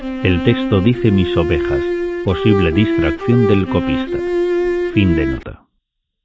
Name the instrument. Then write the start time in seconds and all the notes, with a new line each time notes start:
viola
0.00 C4
0.93 F4
2.28 G4
2.72 E4
3.19 G4
3.64 C4
4.07 F4
4.93 E4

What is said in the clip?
El texto dice mis ovejas, posible distracción del copista. Fin de nota.